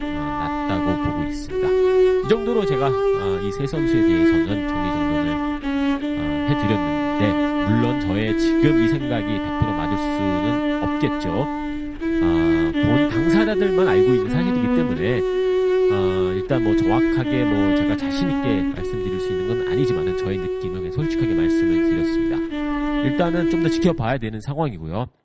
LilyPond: \new Staff \with { instrumentName = "viola" } { \time 4/4 \tempo 4 = 80 d'2 fis'4 g'4~ | g'4 e'4 d'4. cis'8 | d'2. e'4 | d'1 |
e'4 d'8 e'8 fis'4 b4 | fis'2 e'4 d'4 | cis'4 fis'2. | e'2 d'4 e'4 | }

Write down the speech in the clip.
어, 다고 보고 있습니다. 이 정도로 제가 어, 이세 선수에 대해서는 정리정돈을 어, 해드렸는데 물론 저의 지금 이 생각이 100% 맞을 수는 없겠죠. 어, 본 당사자들만 알고 있는 사실이기 때문에 어, 일단 뭐 정확하게 뭐 제가 자신 있게 말씀드릴 수 있는 건 아니지만은 저의 느낌을 솔직하게 말씀을 드렸습니다. 일단은 좀더 지켜봐야 되는 상황이고요.